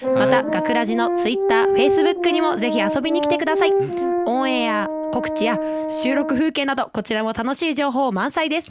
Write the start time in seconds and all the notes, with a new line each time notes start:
0.02 C4
0.43 D#4
0.87 F4
1.30 G4
2.15 F4
2.57 D#4
3.01 D4
3.45 G4
3.87 F4
4.30 D#4